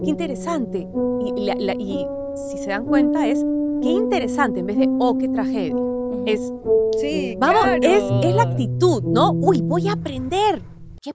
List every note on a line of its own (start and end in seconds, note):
0.00 0.93 F#3
0.93 1.88 B3
1.90 2.85 C#4
2.86 3.81 D4
3.81 4.74 B3
4.74 5.68 C4
5.68 6.63 B3
6.65 7.10 A3
7.10 7.58 F#3
7.63 8.09 B3
8.09 9.03 B2
9.03 9.98 E3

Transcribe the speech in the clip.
qué interesante! Y, la- la- y si se dan cuenta es, qué interesante, en vez de, oh, qué tragedia. Ujú. Es, sí, Vamos, es, claro. es la actitud, ¿no? Uy, voy a aprender. ¿Qué